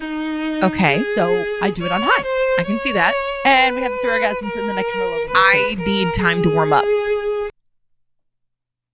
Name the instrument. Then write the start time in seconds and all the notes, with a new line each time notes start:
violin
0.00 D#4
0.86 G#4
1.80 C#5
2.23 C5
2.63 C#5
3.54 B4
4.42 A#4
5.27 B4
5.78 A#4
6.18 G#4